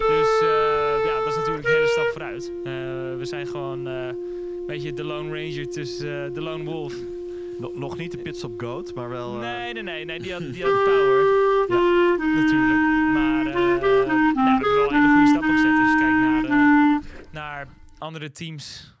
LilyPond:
\new Staff \with { instrumentName = "clarinet" } { \time 4/4 \tempo 4 = 113 a'2. ais'4 | f'1~ | f'1~ | f'1~ |
f'1 | g'2 f'4 dis'4~ | dis'4. f'8 g'8 dis'8 c'8 gis'8 | d'4 dis'2 d'4 | }